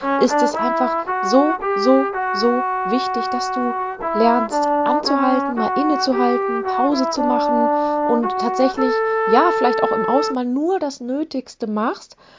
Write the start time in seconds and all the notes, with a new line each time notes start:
0.01 C#4
0.29 D4
0.53 E4
1.06 F#4
1.61 G4
2.13 F#4
4.01 E4
4.50 D4
5.05 C#4
5.56 F#4
6.12 G4
6.64 F#4
6.91 E4
7.16 D4
8.22 F#4
8.77 A4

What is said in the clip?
ist es einfach so, so, so wichtig, dass du lernst anzuhalten, mal innezuhalten, Pause zu machen und tatsächlich, ja, vielleicht auch im Außen mal nur das Nötigste machst,